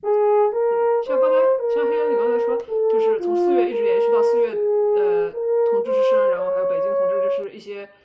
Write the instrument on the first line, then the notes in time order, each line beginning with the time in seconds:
horn
0.03 G#4
0.52 A#4
1.06 C5
1.59 A#4
2.68 A4
3.19 F4
3.70 A#4
4.49 G#4
5.33 A#4
5.85 C5
6.36 C#5